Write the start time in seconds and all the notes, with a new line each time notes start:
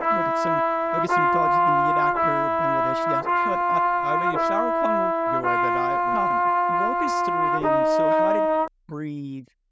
0.00 E4
1.09 F4
2.15 E4
3.25 F4
4.34 E4
5.43 F4
7.63 D#4